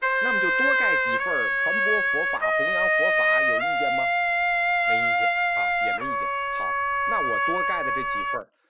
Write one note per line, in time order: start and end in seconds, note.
0.02 1.18 C5
1.18 2.38 C#5
2.40 3.59 D#5
3.59 5.99 F5
5.99 8.39 C#5